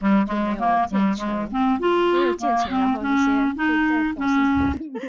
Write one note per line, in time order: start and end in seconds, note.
0.01 0.26 G3
0.26 0.56 G#3
0.58 0.88 A#3
0.89 1.17 G3
1.17 1.47 G#3
1.51 1.79 C4
1.79 2.38 F4
2.38 2.68 A#3
2.68 2.98 C4
3.00 3.55 C#4
3.55 4.14 D#4
4.16 4.76 C#4